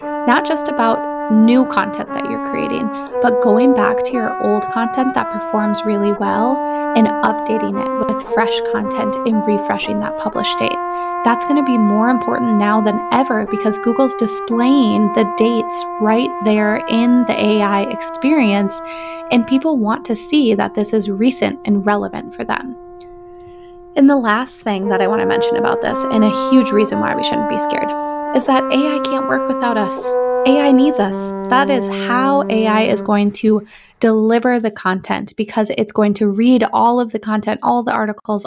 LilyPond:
\new Staff \with { instrumentName = "trombone" } { \time 4/4 \tempo 4 = 58 d'2 cis'4 b4 | fis'4 e'4 d'4. c'8 | ais8 c'8 d'8 dis'8 f'2~ | f'4 g'4 f'2 |
e'2. f'4~ | f'1 | ais4 c'4 d'4. c'8~ | c'4 b4 g2 | }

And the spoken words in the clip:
not just about new content that you're creating, but going back to your old content that performs really well and updating it with fresh content and refreshing that publish date. That's going to be more important now than ever because Google's displaying the dates right there in the AI experience, and people want to see that this is recent and relevant for them. And the last thing that I want to mention about this, and a huge reason why we shouldn't be scared, is that AI can't work without us. AI needs us. That is how AI is going to deliver the content because it's going to read all of the content, all the articles,